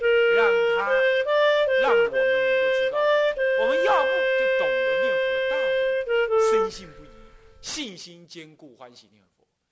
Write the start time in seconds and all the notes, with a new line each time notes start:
0.00 A#4
0.86 C5
1.25 D5
1.67 C5
1.87 A#4
2.11 C5
2.92 D5
3.36 C5
6.07 A#4
6.27 A4